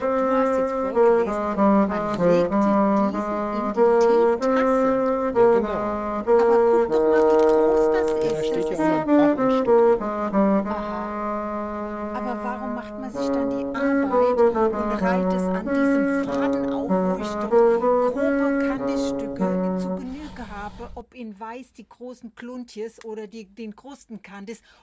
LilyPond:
\new Staff \with { instrumentName = "bassoon" } { \time 4/4 \tempo 4 = 96 c'4. ais8 gis8 g8 gis8 f8 | g4 gis4 ais4 c'4~ | c'8 ais8 gis4 ais4 dis4~ | dis2 dis'8 d'8 c'8 ais8 |
gis8 g8 gis2.~ | gis4 cis4 cis'8 b8 ais16 a16 gis8 | fis4 cis'4 cis4 fis8 gis8 | ais8 b8 cis'4 cis4 fis4 | }